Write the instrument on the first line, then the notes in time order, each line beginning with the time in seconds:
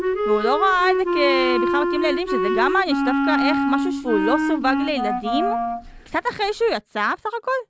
clarinet
0.00 F#4
0.15 G#4
0.79 F#4
1.03 F4
2.24 F#4
2.86 C#4
4.03 D#4
4.59 C#4
4.93 B3
5.21 A#3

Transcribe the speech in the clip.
והוא לא ראה את זה כבכלל מתאים לילדים, שזה גם מעניין שדווקא איך משהו שהוא לא סווג לילדים, קצת אחרי שהוא יצא בסך הכל,